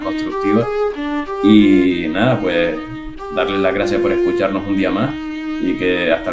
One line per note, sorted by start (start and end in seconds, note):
0.00 0.30 D#4
0.30 0.61 G4
0.61 0.93 G#4
0.95 1.26 D4
1.26 1.58 G4
1.59 1.89 F4
1.89 3.15 D#4
3.18 3.80 G4
3.80 4.43 F4
4.43 6.31 D#4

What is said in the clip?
constructiva. Y nada, pues darles las gracias por escucharnos un día más y que hasta